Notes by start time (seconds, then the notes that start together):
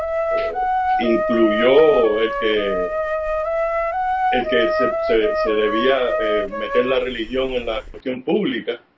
0.00 E5
0.52 F#5
1.02 D#5
2.03 C#5
2.55 D#5
3.43 E5
3.92 F#5
4.43 D#5
4.91 E5
5.20 D#5
5.46 C#5
5.96 D#5
6.49 C#5